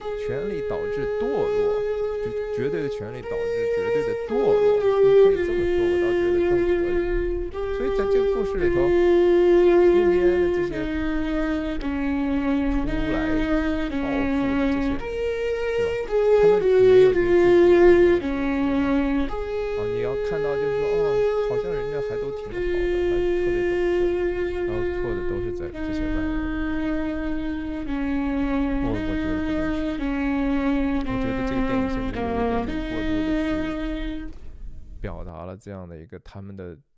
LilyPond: \new Staff \with { instrumentName = "viola" } { \time 4/4 \tempo 4 = 56 gis'2. ais'4 | gis'8 g'8 f'2 g'4 | f'2 dis'4 cis'4 | dis'4 cis'4 ais'4 gis'8 fis'8 |
f'4 cis'4 gis'2~ | gis'4 f'2. | dis'2 cis'4 dis'4 | cis'4 c'4 ais8 dis'4. | }